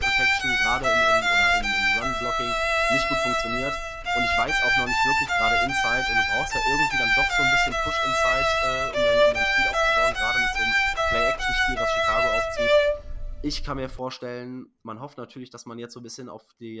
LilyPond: \new Staff \with { instrumentName = "violin" } { \time 4/4 \tempo 4 = 148 g''4 fis''4 e''4 f''4 | g''4 e''2.~ | e''2 f''4 g''4 | a''4 f''4 g''2 |
a''4 g''4 f''4 e''4~ | e''2 d''4 g''4 | e''4 fis''4 g''4 e''4 | fis''4 e''2 d''4 | }